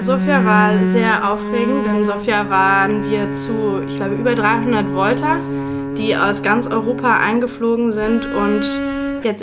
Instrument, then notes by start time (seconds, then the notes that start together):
cello
0.00 F#3
1.13 G#3
2.26 C#3
8.05 C#4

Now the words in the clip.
Sofia war sehr aufregend. In Sofia waren wir zu, ich glaube, über 300 Volter, die aus ganz Europa eingeflogen sind und jetzt